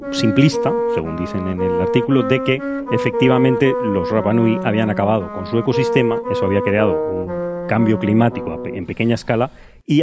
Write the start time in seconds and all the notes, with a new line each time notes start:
0.00 C#4
0.51 A#3
1.03 G#3
1.56 A#3
2.08 C4
2.56 C#4
2.85 B3
3.11 A#3
3.62 B3
4.15 F#3
5.17 G#3
5.70 A#3
6.22 B3
6.74 D#3
7.26 F3
7.75 F#3
8.28 B2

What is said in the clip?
simplista, según dicen en el artículo, de que efectivamente los Rapanui habían acabado con su ecosistema, eso había creado un cambio climático en pequeña escala y